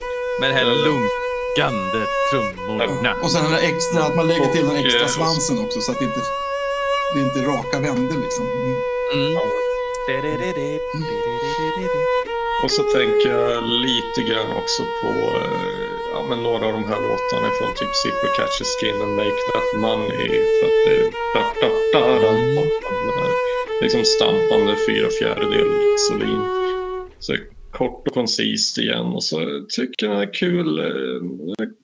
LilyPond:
\new Staff \with { instrumentName = "violin" } { \time 4/4 \tempo 4 = 71 b'2 cis''4 b'4~ | b'2. cis''4~ | cis''4 b'2.~ | b'4 ais'4 b'8 ais'8 gis'4 |
ais'1 | b'4 cis''4 b'2 | a'4 ais'8 a'4. b'4 | a'2 gis'4 fis'4 | }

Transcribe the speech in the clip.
Med de här Eh. lunkande trummorna. Och sen den där extra, att man lägger till den extra eh, svansen också så att det inte det är inte raka vänder liksom. Mm. Mm. Och så tänker jag lite grann också på ja, men några av de här mm. låtarna från typ Zipper Catch Skin and Make That Money. För att det, är... mm. liksom stampande fyra fjärdedel solin. Så kort och koncist igen och så tycker jag det är kul eh,